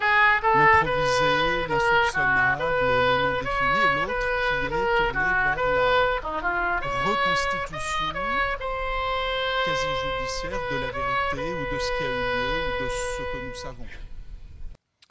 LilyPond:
\new Staff \with { instrumentName = "oboe" } { \time 4/4 \tempo 4 = 140 gis'4 a'4 b'2 | ais'4 fis'4 b'2 | cis''4. b'4. ais'4 | fis'4 b'4. dis'8 f'4 |
cis''2 dis''4 cis''4 | c''1~ | c''8 b'4 cis''4 b'4.~ | b'1 | }